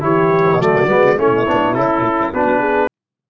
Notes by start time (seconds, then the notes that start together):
0.00 E3 E4 G4 C#5
0.59 F#3 A3 F#4 D5
0.87 G#3 B3
1.16 A3 C#4 E4 C#5
1.47 B3 D4
1.74 C#4 E4 A4
2.33 B3 D4 F#4 B4
2.59 G#4